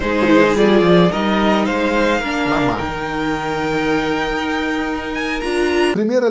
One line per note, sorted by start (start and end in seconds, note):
0.00 0.55 G#3
0.00 0.55 D#4
0.00 1.11 G#4
0.00 0.56 C5
0.55 0.81 G3
0.55 1.10 F4
0.55 1.11 D5
0.81 1.09 F3
1.11 1.67 G3
1.11 2.22 D#4
1.11 1.66 A#4
1.11 1.65 D#5
1.65 2.20 G#3
1.65 2.20 C5
1.65 2.76 F5
2.20 2.76 A#3
2.20 2.75 D4
2.20 5.94 A#4
2.75 4.30 D#3
2.75 5.39 D#4
2.75 5.14 G5
4.30 5.41 D#4
5.14 5.40 G#5
5.40 5.94 D4
5.40 5.94 F4
5.40 5.94 A#5